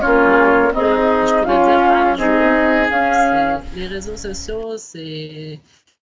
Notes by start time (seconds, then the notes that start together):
0.00 A#3 C#4 F4 C#5
0.73 C4 D#4 G#4 D#5
1.44 C#4 F4 F5
2.17 C4 D#4 G#4 D#5
2.89 C#4 F5